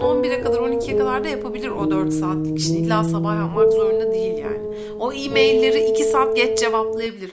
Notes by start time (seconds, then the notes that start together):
0.00 B3
0.43 A#3
0.89 G#3
1.76 D#3
2.63 E3
3.54 A3
4.42 G#3
5.31 A3